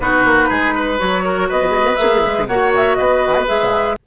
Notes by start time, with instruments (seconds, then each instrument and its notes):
0.00 bassoon B3, clarinet D#4, oboe F#4, flute B4
0.24 bassoon A#3
0.49 bassoon G#3, oboe G#4
0.74 oboe B4
0.98 bassoon F#3, clarinet F#4, flute C#5
1.24 oboe A#4
1.48 bassoon B3, oboe B4, flute D#5
1.96 bassoon A#3, clarinet G#4, flute E5
2.26 bassoon G#3
2.47 bassoon A#3, clarinet F#4, oboe C#5, flute F#5
2.76 flute E5
2.95 bassoon B3, oboe B4, flute D#5
3.47 bassoon G#3, clarinet G#4, flute E5